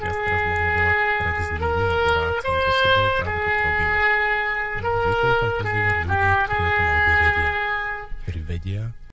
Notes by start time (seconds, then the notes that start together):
0.00 G#4
1.60 A#4
2.44 C5
3.25 G#4
4.83 A#4
5.64 G#4
6.08 G4
6.48 G#4